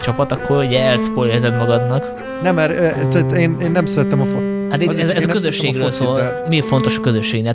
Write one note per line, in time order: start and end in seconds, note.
0.00 0.34 C4
0.38 0.73 B3
0.73 1.46 A3
1.46 2.19 B3
2.21 2.91 C4
2.91 3.64 C3
3.65 5.85 G3
5.85 6.20 C4
6.20 6.57 B3
6.61 7.33 A3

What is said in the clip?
csapat, akkor ugye elspoilerzed magadnak. Nem, mert tehát én, én nem szeretem a fo- Hát ez, ez, ez a közösségről a szól. De... Mi fontos a közösségnek?